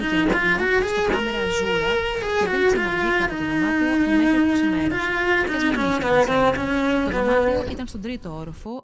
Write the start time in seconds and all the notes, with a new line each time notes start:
0.00 D#4
0.32 F4
0.59 F#4
0.82 G#4
1.13 A#4
2.21 G#4
2.46 F#4
2.76 F4
3.29 D#4
4.90 F4
5.47 D#4
5.75 C#4
6.01 B3
6.27 C4
6.56 C#4
7.12 B3